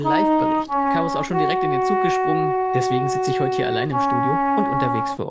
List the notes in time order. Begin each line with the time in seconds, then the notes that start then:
0.02 D#4
0.65 C#4
1.29 F#4
3.87 C#4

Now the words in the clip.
Live-Bericht. Caro ist auch schon direkt in den Zug gesprungen, deswegen sitze ich heute hier allein im Studio und unterwegs für